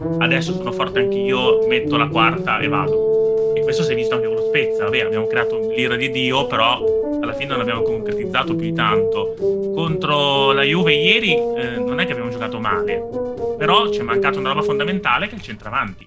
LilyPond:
\new Staff \with { instrumentName = "tuba" } { \time 4/4 \tempo 4 = 128 e4 fis4 g4 a4 | d8 e8 fis8 d8 a2~ | a1~ | a4. b8 cis'8 a8 d'8 cis'8 |
b8 a8 gis8 fis8 e4 a4 | g4 fis4 gis4 a4 | ais4 b2 gis8 ais8 | b8 ais8 gis4 g4 gis4 | }